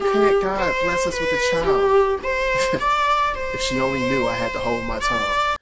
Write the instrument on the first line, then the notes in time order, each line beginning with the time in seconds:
viola
0.00 G4
0.57 C5
1.11 B4
1.63 G4
2.23 C5
2.79 D5
3.34 C5
5.01 D5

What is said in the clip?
can't God bless us with a child? if she only knew I had to hold my tongue.